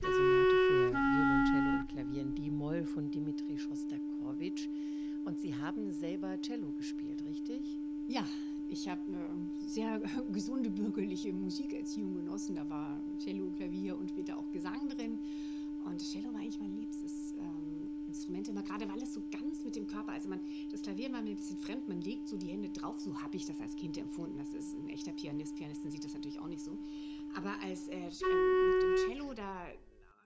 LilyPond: \new Staff \with { instrumentName = "clarinet" } { \time 4/4 \tempo 4 = 66 fis'4 cis'4 d'2~ | d'1~ | d'1~ | d'1~ |
d'1~ | d'1~ | d'1~ | d'2. fis'4 | }